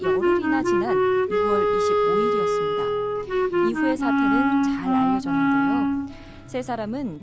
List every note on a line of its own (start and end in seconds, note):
0.00 0.19 F#4
0.19 0.40 F4
0.40 0.62 D#4
0.62 0.84 F4
0.84 1.27 F#4
1.27 3.26 G#4
3.26 3.49 F#4
3.49 3.71 F4
3.71 3.93 D#4
3.97 4.80 C#4
4.80 5.21 C4
5.21 6.09 C#4